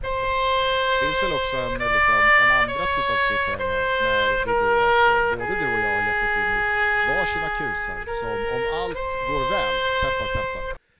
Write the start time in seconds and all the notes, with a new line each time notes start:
0.02 C5
1.79 D5
2.67 C#5
3.58 C5
4.46 A#4
5.39 G#4
8.06 A#4
8.95 C5